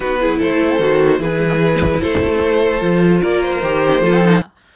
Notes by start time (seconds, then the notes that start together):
0.00 B3 D#4 F#4 B4
0.20 E4 G#4
0.38 A3 A4 C5
0.79 D#3 F#4
1.19 E3 E4 G#4 B4
2.01 A3 A4 C5
2.80 F3 F4
3.21 A#3 A#4 D5
3.42 C5
3.62 D#3 G4
4.01 F3 F4 A4
4.23 D#4